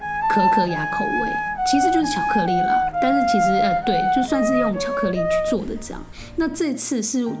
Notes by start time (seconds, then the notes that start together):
0.00 G#5
0.21 A5
0.68 G#5
1.55 F#5
2.02 G#5
2.45 F#5
2.92 F5
3.81 F#5
4.27 D#5
4.73 C#5
5.14 D#5